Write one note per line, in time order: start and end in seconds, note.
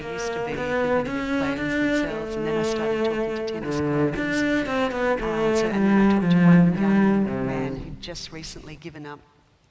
0.00 0.52 A#3
0.57 1.06 B3
1.06 1.57 C#4
1.57 2.08 D4
2.08 3.62 A3
3.62 4.13 D3
4.16 4.66 D4
4.66 4.91 C4
4.91 5.17 B3
5.20 5.70 A3
5.70 6.21 G3
6.21 6.73 F3
6.77 7.25 G3
7.25 7.77 C3